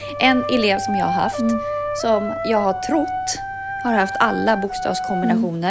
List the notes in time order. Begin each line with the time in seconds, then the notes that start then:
0.00 D5
0.69 G5
1.32 D5
1.99 E5
2.67 F#5
3.35 G5
4.67 F#5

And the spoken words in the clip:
En elev som jag har haft, Mm. som jag har trott har haft alla bokstavskombinationer,